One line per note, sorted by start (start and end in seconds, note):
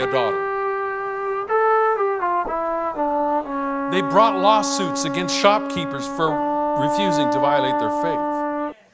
0.00 1.47 G4
1.48 1.96 A4
1.96 2.20 G4
2.21 2.45 F4
2.47 2.95 E4
2.95 3.44 D4
3.44 6.26 C#4
6.28 8.72 D4